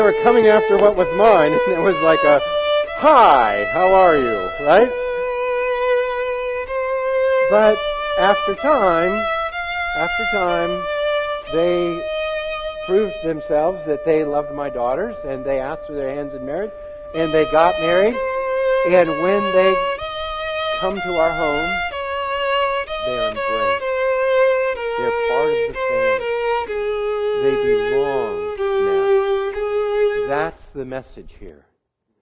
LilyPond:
\new Staff \with { instrumentName = "violin" } { \time 4/4 \tempo 4 = 63 a'4 b'4 cis''8 d''8 e''4~ | e''4 b'2 c''4 | d''4 e''4 f''4 d''4 | dis''2 d''2~ |
d''2 dis''4 c''4 | cis''4 dis''4 f''4 cis''4 | dis''8 cis''8 c''4 ais'4 c''8 ais'8 | gis'2 g'4 gis'4 | }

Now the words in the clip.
were coming after what was mine, and it was like a hi, how are you, right? But after time, after time, they proved themselves that they loved my daughters, and they asked for their hands in marriage, and they got married, and when they come to our home, they are embraced. They're part of the family. They belong now. That's the message here.